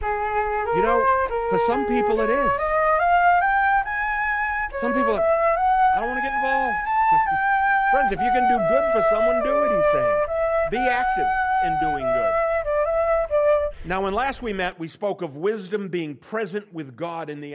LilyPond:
\new Staff \with { instrumentName = "flute" } { \time 4/4 \tempo 4 = 140 gis'4. ais'8 c''4 ais'4 | gis'4 cis''4 dis''4 f''4 | g''4 gis''2 cis''4 | e''4 fis''4 gis''2 |
a''4 g''2 fis''4 | e''2 d''2 | e''4 fis''2. | e''4. d''8 e''4 d''4 | }